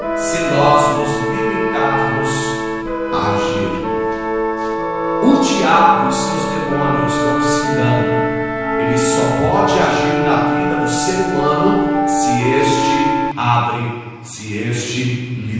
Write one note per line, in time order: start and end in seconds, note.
0.00 0.93 G#3
0.00 6.67 E4
0.00 0.95 B4
0.00 0.93 E5
0.93 2.83 A3
0.93 2.85 A4
0.93 2.84 C#5
2.83 3.79 G#3
2.83 3.80 B4
2.83 3.83 B4
3.81 4.76 A3
3.81 13.32 A4
3.81 6.67 C#5
4.77 5.69 E3
5.69 6.65 G3
6.66 7.14 F#3
6.66 8.58 D4
6.66 7.62 D5
7.15 7.62 D3
7.62 9.51 A3
7.62 9.52 E5
8.58 9.51 C#4
9.51 11.41 D3
9.51 12.37 D4
9.51 11.91 F#5
11.43 12.37 D4
11.92 12.39 G5
12.37 13.32 C#4
12.37 13.32 E4
12.37 13.32 A5